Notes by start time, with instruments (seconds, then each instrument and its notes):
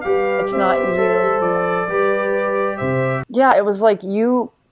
0.00 tuba G3, trombone G4, horn B4, trumpet F5
0.50 tuba C4, horn C5, trumpet E5
0.73 tuba B3
0.96 tuba A3, trombone A4
1.21 tuba G3
1.40 tuba F3, trumpet D5
1.88 tuba G3, trombone G4, horn B4
2.77 tuba C3, horn C5, trumpet E5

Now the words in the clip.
It's not you. Hold on yeah, it was like you